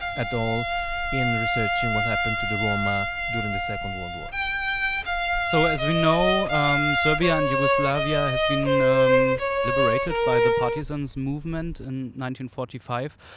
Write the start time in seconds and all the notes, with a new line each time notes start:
0.00 F5
4.31 G5
5.05 F5
5.78 D#5
6.48 F5
7.21 C#5
7.94 D#5
8.65 C5
9.38 C#5
10.08 A#4